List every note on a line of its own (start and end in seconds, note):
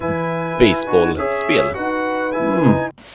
0.00 0.57 E3
0.00 0.86 E4
0.00 1.14 B4
0.00 1.15 G#5
0.59 0.87 E4
0.86 1.16 D#4
0.86 1.15 F#4
1.16 1.76 C#4
1.16 1.73 G#4
1.16 1.74 C#5
1.16 1.74 E5
1.73 2.35 D#4
1.73 2.31 F#4
1.73 2.91 B4
1.73 2.31 F#5
2.31 2.62 E4
2.31 2.91 E4
2.31 2.90 G#5
2.63 2.91 D#4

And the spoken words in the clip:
baseballspel. Mm.